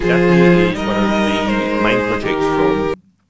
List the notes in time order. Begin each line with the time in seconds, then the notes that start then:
0.00 F3 F4 G#4 C5
0.72 G3 D#4 A#4 D#5
1.47 G#3 C5
1.87 G#4
2.22 D#3 G4 A#4